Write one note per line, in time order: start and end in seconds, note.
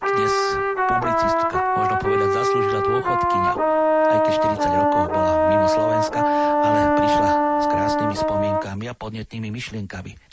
0.02 0.77 G4
0.77 1.02 F#4
1.03 1.53 E4
1.53 2.03 F#4
2.03 3.04 G4
3.04 3.55 F4
3.58 4.58 D#4
4.58 5.08 D4
5.09 6.11 D#4
6.12 8.15 D4
8.15 8.64 D#4